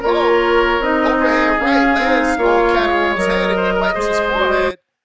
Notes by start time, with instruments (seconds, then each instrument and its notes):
0.00 bassoon A#3, clarinet F4, oboe A#4, flute C#5
0.79 bassoon C4, clarinet D#4, flute D#5
1.20 oboe G#4
1.59 clarinet C#4, bassoon C#4, flute F5
1.97 bassoon C4, clarinet D#4
2.37 bassoon A#3, clarinet F4, oboe C#5
2.78 bassoon G#3
3.16 bassoon F#3, clarinet A#4, flute D#5
3.56 oboe C5
3.73 oboe A#4
3.94 bassoon G#3, clarinet G#4, oboe C5
4.34 clarinet F#4